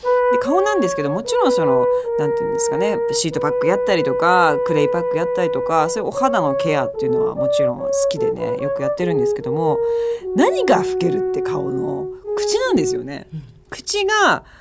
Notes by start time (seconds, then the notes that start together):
0.03 B4
0.42 C#5
1.24 B4
2.04 A#4
3.31 B4
6.11 C#5
6.94 A4
7.36 D5
7.77 C#5
8.16 A4
8.38 B4
8.58 C#5
8.78 D5
8.99 G#4
9.40 A#4
10.21 F#4
12.23 G#4
12.65 F#4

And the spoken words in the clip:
で顔なんですけどもちろんそのなんていうんですかねシートパックやったりとかクレイパックやったりとかそういうお肌のケアっていうのはもちろん好きでねよくやってるんですけども何が老けるって顔の口なんですよね。うん口が